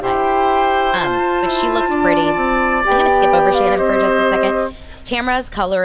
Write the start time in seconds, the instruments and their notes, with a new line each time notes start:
0.00 bassoon E4, clarinet G4, oboe C5, flute G5
0.96 clarinet F4, bassoon F4, flute A5
1.42 bassoon E4
1.88 bassoon D4, oboe D5
2.36 bassoon C4
2.83 bassoon B3, clarinet G4, flute G5
3.53 flute F5
3.76 bassoon C4, oboe C5, flute D#5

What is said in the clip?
life. Um, but she looks pretty. I'm going to skip over Shannon for just a second. Tamra's color